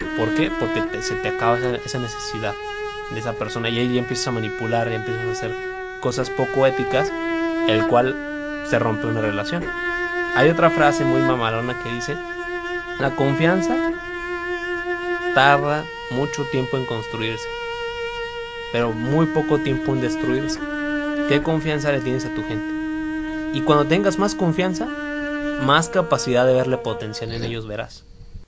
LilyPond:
\new Staff \with { instrumentName = "cello" } { \time 4/4 \tempo 4 = 70 dis'8 e'8 fis'4 gis'2 | fis'2.~ fis'16 g'8.~ | g'16 e'4 d'2 f'8.~ | f'16 e'4 f'2 e'8.~ |
e'16 f'2 ais'4.~ ais'16~ | ais'2 dis'2 | d'4 dis'2.~ | dis'4 d'4 ais2 | }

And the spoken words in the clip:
¿Por qué? Porque se te acaba esa, esa, necesidad de esa persona y ahí ya empiezas a manipular, ya empiezas a hacer cosas poco éticas, el cual se rompe una relación. Hay otra frase muy mamalona que dice, la confianza tarda mucho tiempo en construirse, pero muy poco tiempo en destruirse. ¿Qué confianza le tienes a tu gente? Y cuando tengas más confianza, más capacidad de verle potencial en ellos verás.